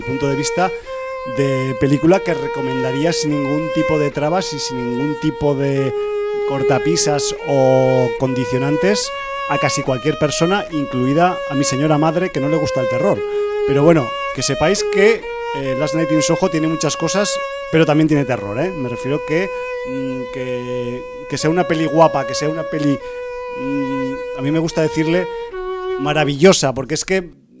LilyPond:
\new Staff \with { instrumentName = "violin" } { \time 4/4 \tempo 4 = 73 ais'4 c''4. ais'4. | c''4 ais'2 gis'4~ | gis'4 ais'4 b'4 cis''4 | dis''4 cis''2 c''4 |
gis'4 cis''8 dis''8 gis'8 ais'8 c''4 | cis''2 b'2~ | b'2 cis''2 | b'2 ais'4 fis'4 | }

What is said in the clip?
punto de vista, de película que recomendaría sin ningún tipo de trabas y sin ningún tipo de cortapisas o condicionantes a casi cualquier persona, incluida a mi señora madre que no le gusta el terror. Pero bueno, que sepáis que eh, Last Night in Soho tiene muchas cosas, pero también tiene terror, ¿eh? Me refiero que, mm, que, que sea una peli guapa, que sea una peli, mm, a mí me gusta decirle, maravillosa, porque es que